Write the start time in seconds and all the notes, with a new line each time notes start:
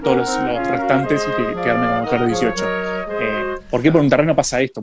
0.00 A#3 C#4 A#4 F#5
0.25 C4 D#4
0.52 C#4 F4 G#4 F5
0.77 F#4 A#4
1.01 G#3 G#4 C5 D#5
1.53 F3 D5 F5
2.03 D#3 A#4 D#5 F#5
2.26 F3 G#4 C#5 F5
2.54 F#3 A#4 D#5
3.06 G#3 G#4 C5
3.31 F#4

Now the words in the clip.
todos los, restantes y que, quedarme con los mejores 18. Eh, ¿Por qué por un terreno pasa esto?